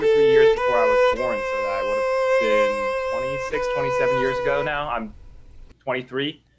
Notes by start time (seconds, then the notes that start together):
0.00 A4
0.56 B4
1.16 C5
3.52 B4